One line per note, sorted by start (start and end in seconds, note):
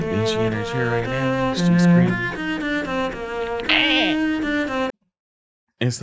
0.00 0.52 A3
0.52 1.03 A#3
1.05 1.56 C4
1.56 2.08 F3
2.09 2.35 F4
2.35 2.61 D#4
2.61 2.85 D4
2.85 3.11 C4
3.12 3.64 A#3
3.66 4.42 D#4
4.42 4.68 D4
4.68 4.90 C4